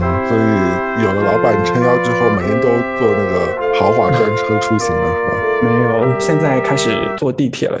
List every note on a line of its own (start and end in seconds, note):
0.00 1.17 C4
0.00 1.20 E4
0.00 1.18 G4
0.00 1.80 C5
1.17 2.37 F3
1.17 2.40 F4
1.17 1.79 A4
1.79 2.39 B4
1.79 2.39 D5
2.39 3.00 C4
2.39 3.56 G4
2.39 4.79 C5
2.39 3.59 E5
3.00 3.58 A#3
3.56 4.78 A3
3.56 5.96 F4
3.56 4.79 F5
4.79 5.39 A#3
4.79 7.19 A#4
4.79 6.00 D5
5.40 6.00 A3
6.00 7.19 G3
6.00 7.19 G4
6.00 7.19 E5